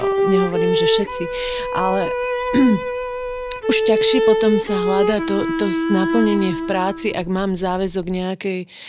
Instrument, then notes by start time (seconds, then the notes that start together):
violin
0.00 G4
0.52 A4
1.06 B4
3.61 A4
4.66 G#4
5.17 E4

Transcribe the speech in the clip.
nehovorím, že všetci, ale už ťažšie potom sa hľadá to, to naplnenie v práci, ak mám záväzok nejakej,